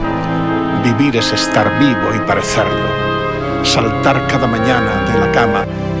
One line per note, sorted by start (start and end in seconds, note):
0.01 1.14 G#3
0.01 1.14 C4
0.01 1.13 D#4
0.01 1.13 G#4
1.13 2.27 C4
1.13 2.25 D#4
1.13 2.26 G#4
1.13 3.40 D#5
2.25 3.39 G#3
2.25 4.51 G#4
2.25 3.41 C5
3.39 4.52 C#4
3.39 5.64 C#5
3.39 4.53 F5
4.53 5.09 C4
4.53 5.64 A#4
4.53 5.64 G5
5.09 5.64 A#3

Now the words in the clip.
Vivir es estar vivo y parecerlo. Saltar cada mañana de la cama